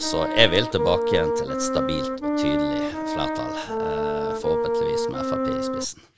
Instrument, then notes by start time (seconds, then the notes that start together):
bassoon
0.00 D#4
0.76 A#3
1.45 C4
2.20 D4
2.92 D#4
3.67 A3
4.41 A#3
5.12 C4